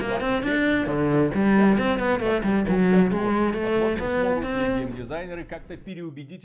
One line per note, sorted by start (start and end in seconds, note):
0.00 0.20 A#3
0.20 0.42 C4
0.42 0.86 D4
0.86 1.31 D3
1.34 1.77 G3
1.77 1.99 C4
1.99 2.19 B3
2.19 2.42 A3
2.43 2.65 G3
2.67 3.11 F#3
3.11 3.53 G#3
3.53 3.98 A3
3.99 4.42 B3
4.42 4.86 C4